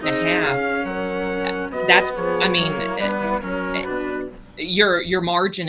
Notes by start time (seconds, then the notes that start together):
0.00 C4 D#4 G#4 D#5
0.41 C#4 F5
0.84 F#3 A#4 F#5
1.69 B3 F#4 D#5
2.14 F3 G#4 C#5
2.56 F#3 A#3 F#4
2.77 E4
2.98 G3 B3 D4 B4
3.20 E4
3.41 F#3 C#4 F#4 A#4
3.83 B2 D4 B4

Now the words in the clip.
and a half, that's I mean, uh, your your margin